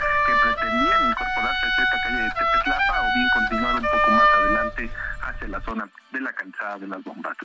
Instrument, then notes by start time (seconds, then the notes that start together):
oboe
0.00 D5
0.56 E5
1.17 F#5
2.34 E5
2.64 F#5
2.78 G5
2.92 F#5
3.50 E5
3.82 D5